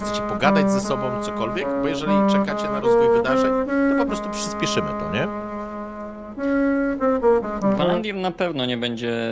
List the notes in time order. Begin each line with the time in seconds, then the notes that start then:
0.00 G#3
0.42 G3
0.82 G#3
1.59 C#3
2.05 G3
2.46 G#3
2.82 A#3
3.26 C4
3.66 C#4
4.07 G#3
6.36 C#4
6.99 C4
7.21 A#3
7.41 G#3
7.60 G3
7.78 F3